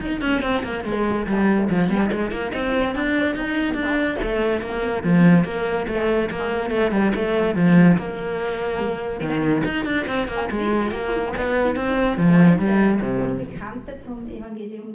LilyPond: \new Staff \with { instrumentName = "cello" } { \time 4/4 \tempo 4 = 143 dis'8 cis'8 c'8 ais8 gis4 g4 | f8 g8 gis8 ais8 c'4 d'4 | dis'4 d'4 a4 ais4 | f4 ais4 a4 ais4 |
a8 g8 a4 f4 ais4~ | ais2 dis4 dis'8 d'8 | c'8 ais8 gis4 ais4 b4 | c'4 f4 g4 c4 | }